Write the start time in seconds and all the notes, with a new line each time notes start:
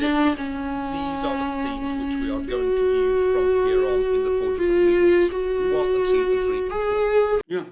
0.00 D4
0.37 C#4
2.48 F#4
4.58 F4
5.30 F#4
6.70 G#4